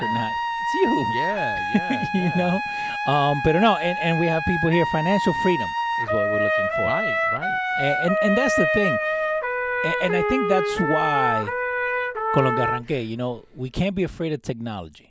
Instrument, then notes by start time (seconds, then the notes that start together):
trumpet
0.00 A#5
1.35 G#5
4.70 A#5
6.06 D#5
6.70 E5
7.41 F#5
8.07 D#5
9.42 B4
10.08 G#4
10.76 A4
11.46 B4
12.15 A4